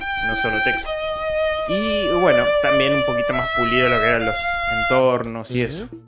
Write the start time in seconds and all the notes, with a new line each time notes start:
0.00 G5
0.85 D#5
1.68 D5
3.32 E5
4.20 F5